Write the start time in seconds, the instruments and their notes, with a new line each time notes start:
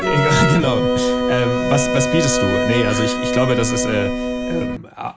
0.00 tuba F#3, saxophone F#4, oboe A#4, violin E5
0.60 tuba B3, oboe B4, violin D#5